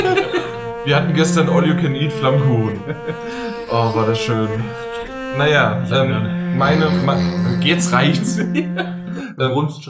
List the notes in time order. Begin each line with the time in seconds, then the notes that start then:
0.00 A#3
0.93 F3
1.83 A3
2.75 A#3
3.67 A3
4.60 A#3
5.07 C4
5.53 F3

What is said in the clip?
Wir hatten gestern All You Can Eat Flammkuchen. Oh, war das schön. Naja, ähm, meine, me- jetzt reicht's. Ähm,